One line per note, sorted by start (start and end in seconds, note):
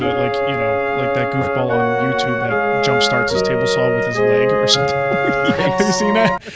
0.00 1.67 C#4
0.00 1.65 G#4
0.00 4.12 C#5
0.00 1.64 F5
1.67 2.48 A#3
1.67 2.49 F#4
1.67 2.49 F#5
2.48 3.30 G#3
2.48 3.28 G#4
2.48 3.31 F5
3.28 4.14 F#3
3.28 4.10 A#4
3.28 4.73 D#5
4.14 4.74 G#3
4.14 5.57 G#4
4.14 4.73 C5
4.73 5.56 C#3
4.73 6.38 C#5
4.73 5.55 F5
5.57 6.38 F#3
5.57 5.98 F#4
5.57 6.38 A#5
5.98 6.38 F4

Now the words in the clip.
Uh, like you know, like that Right. goofball on YouTube that jump starts his table saw with his leg or something. Right. Have you seen that?